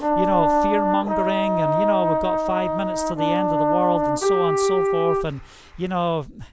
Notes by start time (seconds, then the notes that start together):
0.00 D4
1.08 D#4
3.16 D4
4.21 G4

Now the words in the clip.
you know, fear mongering, and, you know, we've got five minutes to the end of the world, and so on and so forth, and, you know,